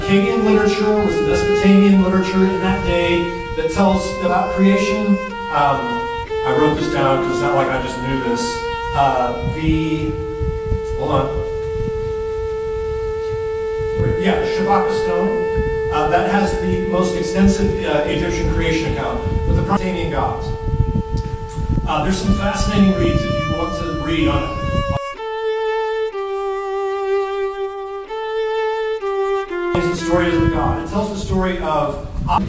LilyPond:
\new Staff \with { instrumentName = "violin" } { \time 4/4 \tempo 4 = 62 g'4 gis'4 ais'2 | c''4. ais'4 a'8 f'4 | ais'2 a'2~ | a'1~ |
a'1~ | a'2. d''4~ | d''4 cis''4 a'4 g'4~ | g'4 a'4 g'8 f'8 e'4 | }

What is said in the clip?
Akkadian literature was Mesopotamian literature in that day that tells about creation. Um, I wrote this down because it's not like I just knew this. Uh, the, hold on. Yeah, the Shabaka stone. Uh, that has the most extensive uh, Egyptian creation account, with the Mesopotamian gods. Uh, there's some fascinating reads if you want to read on it. Story of God. It tells the story of